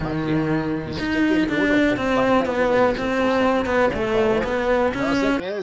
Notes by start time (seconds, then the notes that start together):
0.00 D#3
0.99 D#4
1.48 D4
1.96 C4
2.45 B3
2.97 C4
3.65 B3
3.93 A3
4.43 B3
4.93 C#4